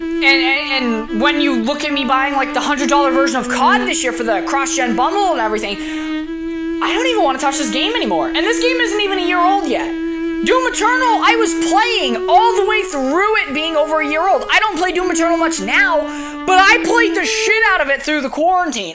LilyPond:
\new Staff \with { instrumentName = "viola" } { \time 4/4 \tempo 4 = 108 e'4 d'4 e'4 d'4~ | d'4 e'4 b4 e'4~ | e'2~ e'16 dis'4 e'8.~ | e'4~ e'16 dis'4 e'4.~ e'16~ |
e'16 dis'4 e'2 dis'8.~ | dis'16 e'4 fis'2 gis'8.~ | gis'2. e'4 | d'2 e'4 a'4 | }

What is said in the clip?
and, and, and when you look at me buying like the $100 version of COD this year for the cross-gen bundle and everything, I don't even want to touch this game anymore. And this game isn't even a year old yet. Doom Eternal, I was playing all the way through it being over a year old. I don't play Doom Eternal much now, but I played the shit out of it through the quarantine.